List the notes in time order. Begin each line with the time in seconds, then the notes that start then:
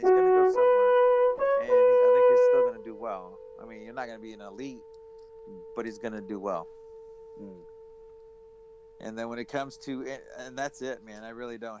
0.02 F#4
0.54 B4
1.38 C#5
1.68 B4
2.75 A4